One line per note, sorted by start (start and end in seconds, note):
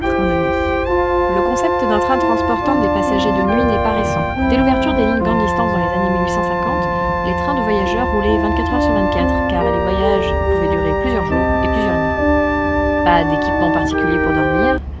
0.00 0.87 E4
0.00 0.88 G4
0.00 2.60 C5
0.00 0.85 G5
0.85 2.18 F4
0.85 4.36 F4
0.85 3.46 A5
2.18 2.61 E4
2.60 3.05 D4
2.60 4.34 D5
3.05 3.49 C4
3.47 4.35 A#3
3.47 5.21 G5
4.35 5.19 C4
4.35 5.19 E4
4.35 8.71 C5
5.19 7.80 F3
5.19 9.53 F4
5.19 9.59 A5
7.85 8.26 F4
8.26 8.68 E4
8.68 9.12 D4
8.68 11.28 D5
9.17 9.59 C4
9.57 9.99 A#3
9.57 13.05 G4
9.57 11.31 A#5
9.99 10.43 A3
10.44 11.29 G3
11.28 12.16 C4
11.28 12.15 D#5
11.28 13.91 A5
12.15 13.49 D4
12.15 13.89 D5
13.05 13.90 F#4
13.49 14.78 D#4
13.90 14.77 G4
13.90 14.35 A#4
13.90 14.78 G5
14.36 14.78 C5